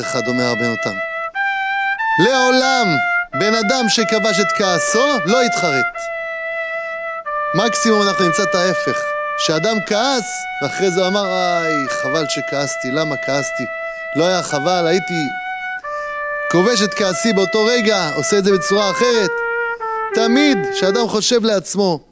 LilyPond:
\new Staff \with { instrumentName = "trumpet" } { \time 4/4 \tempo 4 = 91 e''2 g''4 a''8 g''8 | f''4 e''8 f''16 g''16 e''4 d''4 | f''4 e''2 d''4~ | d''2~ d''8 e''8 fis''4~ |
fis''4 e''4 d''8 e''4.~ | e''2 fis''2 | d''2 e''2 | d''8 c''8 ais'4 a'8 g'4. | }